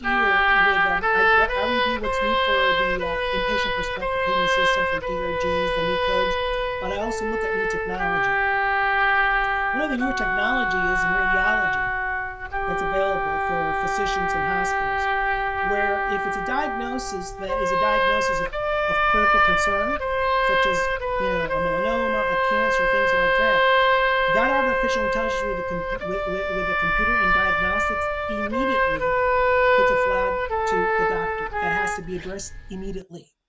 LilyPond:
\new Staff \with { instrumentName = "oboe" } { \time 4/4 \tempo 4 = 60 g'4 a'8 b'8 c''4 b'4 | c''4 b'2 a'4 | g'2 fis'2~ | fis'8 g'2.~ g'8~ |
g'4. c''4 d''4. | c''4 b'8 c''2~ c''8~ | c''2 d''2~ | d''8 c''8 b'4. a'4 gis'8 | }